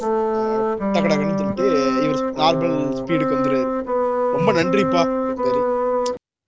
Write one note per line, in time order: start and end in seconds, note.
0.00 0.77 A3
0.79 1.56 G3
1.56 2.33 C4
2.34 3.07 C3
3.07 3.84 C4
3.85 4.61 B3
4.61 5.36 C4
5.36 6.13 B3